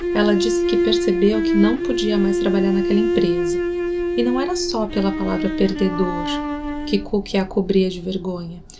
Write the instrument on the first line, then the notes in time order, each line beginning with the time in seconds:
viola
0.00 F4
1.32 E4
1.78 F4
4.89 D#4
5.74 D4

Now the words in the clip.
Ela disse que percebeu que não podia mais trabalhar naquela empresa. E não era só pela palavra perdedor que, que a cobria de vergonha.